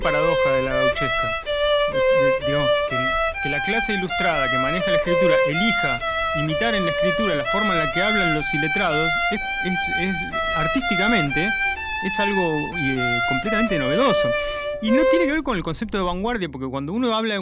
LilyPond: \new Staff \with { instrumentName = "violin" } { \time 4/4 \tempo 4 = 125 c''4. d''8 e''4 d''4 | c''4 d''4 e''4 g''4~ | g''8 f''8 e''4 d''8 c''4 f''8~ | f''8 e''4 d''2 e''8~ |
e''8 f''4 g''4 f''4 g''8~ | g''4. e''4 f''4 g''8~ | g''8 a''2 g''8 f''4 | e''8 d''2~ d''8 c''4 | }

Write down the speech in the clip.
paradoja de la gauchesca. De- digamos, que, que la clase ilustrada que maneja la escritura elija imitar en la escritura la forma en la que hablan los iletrados, es, es- es- artísticamente es algo eh, completamente novedoso. Y no tiene que ver con el concepto de vanguardia, porque cuando uno habla de,